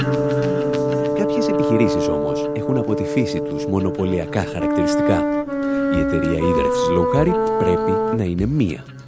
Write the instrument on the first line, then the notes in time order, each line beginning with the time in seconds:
bassoon
0.00 D3
4.57 D4
5.45 C#4
6.39 B3
7.26 A3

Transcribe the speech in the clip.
Κάποιες επιχειρήσεις όμως έχουν από τη φύση τους μονοπωλιακά χαρακτηριστικά. Η εταιρεία ίδρευσης λόγου πρέπει να είναι μία.